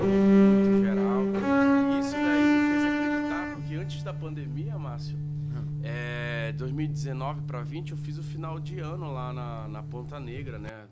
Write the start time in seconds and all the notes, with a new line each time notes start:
0.00 G3
1.41 C#4
2.11 D4
3.55 D3